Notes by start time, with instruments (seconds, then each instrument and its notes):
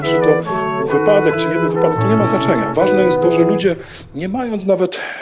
0.00 tuba E3, trombone B3, horn G#4, trumpet E5
0.21 trumpet D5
0.43 tuba F#3, trombone A3, horn A4, trumpet C#5
0.88 tuba D#3, trombone F#4, trumpet B4
1.30 tuba E3, trombone E4
1.52 horn G#4
1.73 trombone B3, trumpet A4
1.96 tuba A2, trombone C#4, horn E4
2.17 tuba B2
2.38 tuba C#3
2.77 tuba D#3, trombone B3, horn F#4, trumpet B4
3.18 tuba E3, horn E4, trumpet G#4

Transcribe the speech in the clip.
czy to był wypadek, czy nie był wypadek, to nie ma znaczenia. Ważne jest to, że ludzie, nie mając nawet